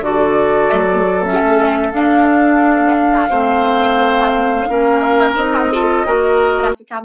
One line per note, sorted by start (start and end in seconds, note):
0.00 0.69 D3
0.00 1.23 F#4
0.00 3.29 A4
0.00 1.24 D5
0.72 1.41 F#3
1.23 1.91 C#4
1.23 1.91 E5
1.42 1.92 A3
1.91 3.29 D4
1.91 3.30 D4
1.91 5.34 F5
3.29 4.68 A3
3.29 4.67 C4
3.29 4.67 C5
4.68 5.35 A#3
4.68 5.36 C#4
4.68 5.73 A#4
5.34 6.04 C4
5.34 5.71 D#4
5.34 6.72 D#5
5.71 6.06 F4
5.71 6.06 A4
6.06 6.75 A#3
6.06 6.75 F#4
6.06 6.75 A#4